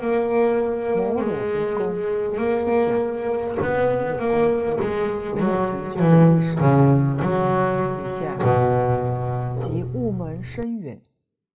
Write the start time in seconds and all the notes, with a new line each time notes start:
0.00 A#3
1.21 G#3
2.37 A#3
3.62 B3
4.19 A#3
4.81 G#3
5.39 F#3
5.98 E3
6.59 C#3
7.22 F#3
8.43 B2